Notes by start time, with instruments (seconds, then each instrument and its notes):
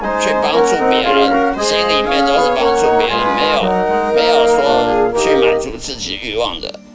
0.00 bassoon G#3, trombone D#4, viola C5, flute G#5
0.50 bassoon A#3, trombone C#4, viola A#4, flute F#5
0.78 bassoon C4, trombone D#4
1.02 bassoon C#4, trombone F4, viola G#4, flute F5
1.30 trombone F#4, viola A#4
1.54 bassoon G#3, trombone G#4, viola C5, flute D#5
2.06 bassoon C#4, viola C#5, flute F5
2.35 bassoon B3
2.57 bassoon A#3, trombone C#4, flute F#5
2.82 trombone D#4
3.07 bassoon G#3, trombone F4, viola B4, flute G#5
3.60 bassoon F#3, trombone D#4, viola A#4, flute F#5
3.88 bassoon G#3
4.12 bassoon A#3, flute F5
4.63 bassoon A#2, trombone D4
4.86 viola G#4
5.10 bassoon D#3, trombone A#3, viola G4, flute D#5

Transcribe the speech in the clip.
去帮助别人，心里面都是帮助别人，没有没有说去满足自己欲望的。